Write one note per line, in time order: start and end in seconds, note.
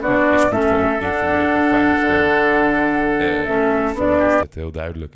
0.00 0.49 B3
0.00 0.50 D4
0.00 0.51 F#4
0.00 0.51 D5
0.50 0.99 A3
0.50 0.99 C#4
0.50 4.18 A4
0.50 1.01 E5
0.99 1.97 D4
0.99 3.46 D4
0.99 3.44 F#5
2.01 3.47 D3
3.44 3.93 A3
3.44 3.95 C#4
3.44 3.93 E5
3.93 4.42 B3
3.93 4.43 D4
3.93 4.43 D5
4.18 4.43 G4